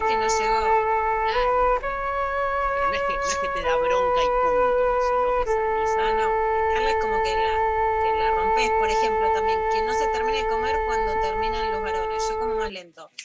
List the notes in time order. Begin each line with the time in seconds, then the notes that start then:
0.00 A4
1.32 B4
1.81 C#5
3.62 B4
5.45 A4